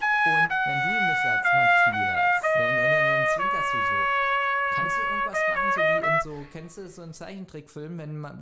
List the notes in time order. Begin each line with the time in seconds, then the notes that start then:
0.00 G#5
0.49 F#5
1.43 F5
1.92 F#5
2.16 F5
2.42 D#5
3.38 C#5
5.33 D#5
5.55 C#5
5.76 D#5
6.02 E5